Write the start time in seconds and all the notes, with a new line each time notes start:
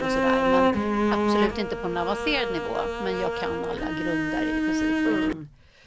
0.00 C4
0.74 G#3
1.50 A#3
3.78 D#4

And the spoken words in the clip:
och sådär. Men absolut inte på en avancerad nivå. Men jag kan alla grunder i princip. Mm.